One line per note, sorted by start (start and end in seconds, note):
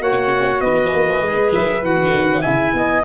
0.00 0.60 A#3
0.00 1.21 F#4
0.00 0.62 C#5
0.00 0.60 F#5
0.60 0.91 B3
0.60 2.41 B4
0.60 1.51 D#5
0.93 1.21 A#3
1.21 1.51 G#3
1.21 1.82 G#4
1.54 1.82 F#3
1.54 1.84 E5
1.82 2.13 E3
1.82 2.41 F#4
1.82 2.41 F#5
2.14 2.44 D#3
2.41 2.73 C#3
2.41 3.02 E4
2.41 2.71 E5
2.41 3.02 G#5
2.73 3.03 B3
2.73 3.04 D#5